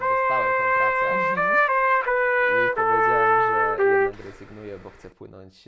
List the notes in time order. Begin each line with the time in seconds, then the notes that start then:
0.00 C5
1.36 D5
1.68 C5
2.06 B4
2.76 A4
3.78 G4